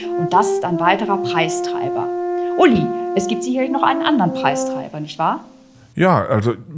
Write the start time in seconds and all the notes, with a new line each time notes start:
0.00 F4
0.31 G4
0.66 E4
0.97 F4
3.59 E4
4.23 C4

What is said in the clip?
Und das ist ein weiterer Preistreiber. Uli, es gibt sicherlich noch einen anderen Preistreiber, nicht wahr? Ja, also